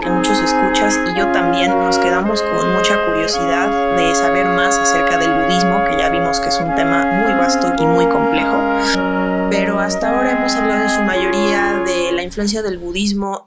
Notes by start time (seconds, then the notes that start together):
0.00 C4 D#4 G#4 G#5
1.12 C#4 F4 F5
1.66 F#4 A#4
2.22 G#3 G#4 C5 D#5
3.30 C#4 C#5 F5
5.56 C#3
6.63 C#4 G#4
7.22 C4
7.76 A#3 A#4
8.34 G#3
8.89 F#3 D#5
10.00 G#3 C4 G#4
11.09 C#3 F4 C#5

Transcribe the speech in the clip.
que muchos escuchas y yo también nos quedamos con mucha curiosidad de saber más acerca del budismo, que ya vimos que es un tema muy vasto y muy complejo. Pero hasta ahora hemos hablado en su mayoría de la influencia del budismo